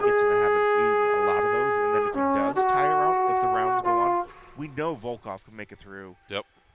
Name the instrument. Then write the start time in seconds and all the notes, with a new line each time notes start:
trombone
0.00 G#4
2.14 C#4
2.55 F#4
3.84 F4